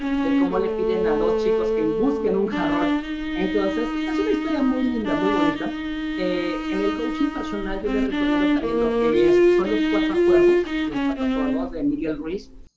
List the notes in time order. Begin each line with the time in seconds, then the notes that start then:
0.00 C#4
0.50 A3
2.51 D4
3.02 D#4
5.05 D4
5.55 D#4
7.84 C4
8.11 D4
8.62 A#3
9.13 F4
9.65 D#4
10.13 F4
10.65 D#4
10.92 C#4
11.16 C4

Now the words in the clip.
de cómo le piden a dos chicos que busquen un jarrón entonces, es una historia muy linda, muy bonita. Eh, en el coaching personal yo les recomiendo también lo que es, son los cuatro acuerdos, los cuatro acuerdos de Miguel Ruiz.